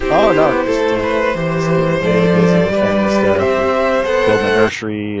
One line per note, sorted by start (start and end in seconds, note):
0.00 0.33 C4
0.00 1.34 E4
0.00 0.65 G4
0.00 2.03 C5
0.33 0.66 B3
0.65 1.34 A3
0.65 0.99 A4
1.03 1.36 B4
1.34 2.01 E3
1.34 2.02 G4
1.34 2.71 C5
2.01 2.67 F3
2.01 2.69 A4
2.01 3.38 D5
2.67 3.34 G3
2.67 4.04 G4
2.67 3.39 B4
3.37 4.04 C4
3.37 4.69 C5
3.37 4.05 E5
4.04 4.38 B3
4.04 4.69 A4
4.04 4.69 F#5
4.40 4.69 A3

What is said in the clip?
Oh no, just uh, just getting way busy with family stuff. We're building a nursery